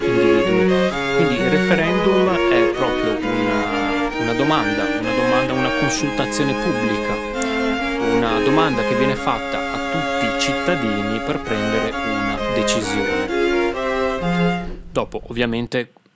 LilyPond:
<<
  \new Staff \with { instrumentName = "violin" } { \time 4/4 \tempo 4 = 131 cis''4. dis''8 f''4 fis''4 | dis''4 cis''4 dis''4 f''4~ | f''4 g''2 gis''4 | g''4 gis''2. |
f''4. fis''8 gis''2 | f''1~ | f''4 fis''4 f''4 dis''4 | fis''4 f''4 e''4 f''4 | }
  \new Staff \with { instrumentName = "violin" } { \time 4/4 gis'4 ais'8 c''8 cis''2 | b'4 ais'8 gis'8 fis'4 b'4 | ais'2. c''4 | cis''4 c''2.~ |
c''4 ais'4 gis'4 c''4 | cis''1~ | cis''4 dis''4 cis''4 c''4 | ais'4 gis'8 ais'8 c''2 | }
  \new Staff \with { instrumentName = "viola" } { \time 4/4 f'4 fis'4 gis'4 ais'4 | gis'8 fis'8 f'4 dis'2 | d'4 dis'2.~ | dis'1 |
c'4 cis'4 dis'4 gis'4~ | gis'1~ | gis'1 | cis'8 dis'8 f'4 g'4 gis'4 | }
  \new Staff \with { instrumentName = "cello" } { \time 4/4 cis'4 fis4 cis4 fis4 | gis4 ais4 b8 ais8 gis4 | ais4 dis'4 d'4 c'4 | ais4 gis2. |
a4 ais4 c'4 gis4 | cis'1~ | cis'4 c'4 cis'4 gis4 | ais8 c'8 cis'4 c'4 f4 | }
>>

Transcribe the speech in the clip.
individui. Quindi il referendum è proprio una, una domanda, una domanda, una consultazione pubblica, una domanda che viene fatta a tutti i cittadini per prendere una decisione. Dopo, ovviamente,